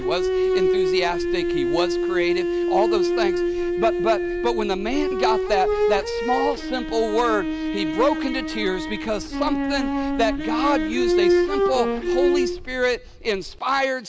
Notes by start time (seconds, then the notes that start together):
0.00 F#4
1.11 F4
4.92 F#4
5.46 G#4
6.02 A#4
6.57 D#4
9.30 C#4
10.38 D#4
10.94 F4
11.47 G4
11.74 A#3
12.02 F4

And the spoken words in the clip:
was enthusiastic, he was creative, all those things. But, but, but when the man got that, that small, simple word, he broke into tears because something that God used, a simple, Holy Spirit inspired